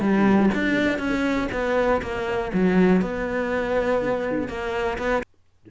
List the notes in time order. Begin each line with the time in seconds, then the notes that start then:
0.00 G3
0.54 D4
0.98 C#4
1.51 B3
2.01 A#3
2.53 F#3
3.01 B3
4.48 A#3
4.98 B3